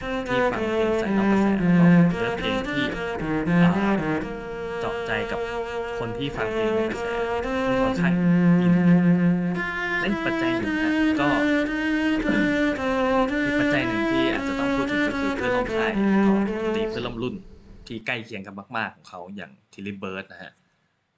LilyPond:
\new Staff \with { instrumentName = "cello" } { \time 4/4 \tempo 4 = 113 c'8 b8 a4 g4 f4 | ais8 c'8 d'8 ais8 dis8 f8 g8 dis8 | ais1 | a4 ais4 c'4 f4~ |
f2 f'4 e'4 | dis'4 d'4 dis'4 d'4 | c'4 d'4 e'4 cis'4 | d'8 cis'8 b8 a8 g4 a4 | }